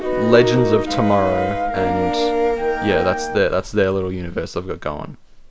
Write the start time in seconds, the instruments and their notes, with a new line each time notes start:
0.00 bassoon B3, viola D#4 F#4, flute D#5
0.40 bassoon A#3
0.85 bassoon G#3, viola B4, flute F5
1.69 bassoon A#3, viola D4 A#4
2.54 bassoon D#3, viola A#3, flute G5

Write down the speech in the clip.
Legends of Tomorrow, and yeah, that's their that's their little universe I've got going.